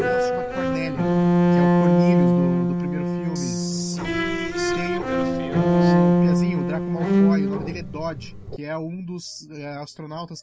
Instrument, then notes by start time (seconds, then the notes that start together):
double bass
0.00 B3
0.50 C4
0.97 F3
4.04 E4
4.51 F4
5.02 C4
5.54 F3
7.04 G3